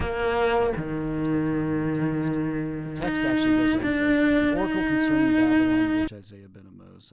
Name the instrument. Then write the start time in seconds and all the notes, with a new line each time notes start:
cello
0.00 A#3
0.76 D#3
3.03 D#4
3.83 D4
4.57 D#4